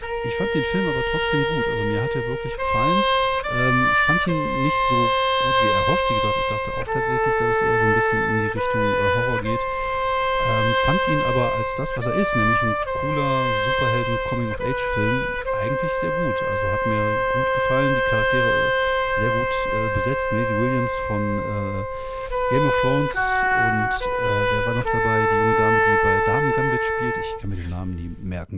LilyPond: \new Staff \with { instrumentName = "oboe" } { \time 4/4 \tempo 4 = 70 ais'2. c''4 | d''4 c''2. | a'2 b'4 c''4~ | c''2 d''4 c''4~ |
c''4 b'4 c''2~ | c''1~ | c''2 b'4 fis'4 | b'4 a'2. | }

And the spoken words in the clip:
Ich fand den Film aber trotzdem gut. Also mir hat er wirklich gefallen. Ähm, ich fand ihn nicht so gut, wie er hofft. Wie gesagt, ich dachte auch tatsächlich, dass es eher so ein bisschen in die Richtung äh, Horror geht. Ähm, fand ihn aber als das, was er ist, nämlich ein cooler Superhelden-Coming-of-Age-Film, eigentlich sehr gut. Also hat mir gut gefallen, die Charaktere äh, sehr gut äh, besetzt. Maisie Williams von äh, Game of Thrones und äh, wer war noch dabei? Die junge Dame, die bei Damen Gambit spielt. Ich kann mir den Namen nie merken.